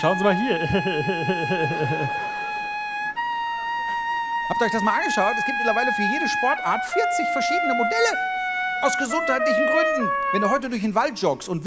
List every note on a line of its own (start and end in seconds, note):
0.00 3.12 G#5
3.15 5.00 A#5
5.00 6.56 G#5
6.56 6.87 F#5
6.91 8.12 F5
8.12 9.05 F#5
9.09 9.38 E5
9.38 9.99 D#5
9.99 10.62 C#5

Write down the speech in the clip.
Schauen Sie mal hier. Habt ihr euch das mal angeschaut? Es gibt mittlerweile für jede Sportart 40 verschiedene Modelle. Aus gesundheitlichen Gründen. Wenn du heute durch den Wald joggst und